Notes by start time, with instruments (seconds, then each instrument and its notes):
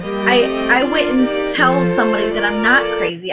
0.00 cello G3, viola A#3, violin G4 D#5
0.39 cello A3, viola C4
0.79 cello A#3, viola D4, violin F4 D5
1.16 viola D#4, violin G4
1.56 cello F3, viola F4, violin A4 C5
1.96 cello A3
2.30 cello A#3, violin A#4 D5
2.75 violin A4